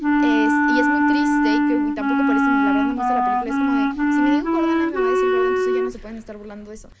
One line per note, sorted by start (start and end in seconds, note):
0.00 1.97 D4
1.97 2.95 C#4
2.95 3.44 B3
3.45 3.94 C#4
3.94 4.42 D4
4.42 4.91 E4
4.92 5.90 F#4